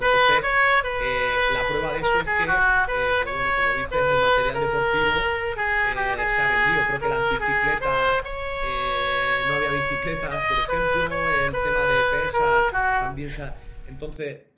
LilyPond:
\new Staff \with { instrumentName = "oboe" } { \time 4/4 \tempo 4 = 146 b'4 cis''4 b'2~ | b'4 ais'8 gis'8 fis'4 b'4 | cis''4. b'4. ais'4~ | ais'4. gis'4 g'8 gis'4~ |
gis'4 ais'4 gis'4 c''4 | cis''1~ | cis''4 dis''4 b'4 cis''4 | b'2 ais'4 fis'4 | }